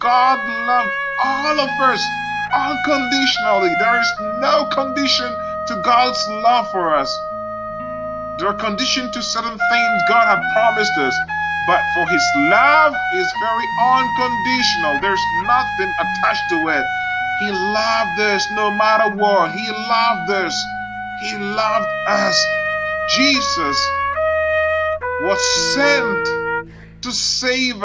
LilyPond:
\new Staff \with { instrumentName = "trumpet" } { \time 4/4 \tempo 4 = 72 cis''2 gis''4 fis''4 | f''4 dis''2.~ | dis''2.~ dis''8 f''8~ | f''8 fis''4 gis''4 f''4 fis''8 |
ais''4. gis''8 ais''8 gis''4. | fis''4 gis''2 fis''4~ | fis''2 dis''2 | cis''4 dis''4 b'4 ais'4 | }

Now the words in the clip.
God loved all of us unconditionally. There is no condition to God's love for us. There are conditions to certain things God had promised us, but for His love is very unconditional. There's nothing attached to it. He loved us no matter what. He loved us. He loved us Jesus was sent to save